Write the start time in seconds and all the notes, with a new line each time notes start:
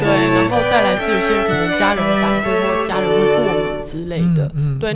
0.00 A3 E4 C#5 A5
0.48 B3 B4 D5 G5
0.96 C#4 A4 E5
1.46 D4 F#5
1.69 B4 D5
1.80 C5
1.95 G3 B4 E5
2.42 A3 A4 C#5
2.67 G4
2.88 D3 F#4 A4 D5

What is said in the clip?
对，然后再来是有些人可能家人反对或家人会过敏之类的。嗯，对。